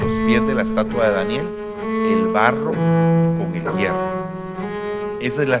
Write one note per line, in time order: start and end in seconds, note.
0.00 0.91 A3
0.91 1.82 G#3
1.82 2.74 A3
2.74 3.67 E3
3.70 4.61 F#3
4.61 5.53 G#3